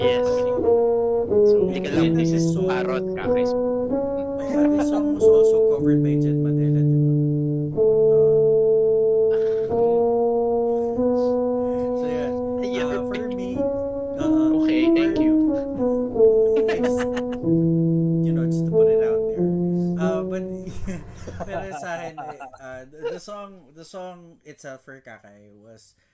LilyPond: \new Staff \with { instrumentName = "tuba" } { \time 4/4 \tempo 4 = 93 b4 ais4 gis8 fis8 e4 | fis4 b4 cis'4 d'4 | a4 d2. | a2. ais4~ |
ais4 b2.~ | b4 cis'4 dis'4 e'8 dis'8 | cis'8 b8 a4 b4 e4~ | e4 a4 f4 fis4 | }